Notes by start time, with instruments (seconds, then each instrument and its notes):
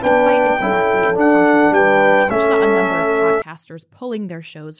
0.00 tuba B3, trombone D4, horn B4, trumpet G5
0.60 tuba C#4, trombone E4, horn A4
1.14 trombone D4, tuba D4, trumpet F#5
1.71 tuba G3, horn B4, trumpet G5
2.29 tuba A3, trombone C#4, horn A4, trumpet E5